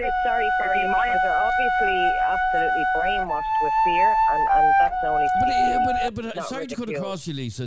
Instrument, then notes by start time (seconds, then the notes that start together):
flute
0.00 F#5
3.28 A5
4.48 G5
4.89 F#5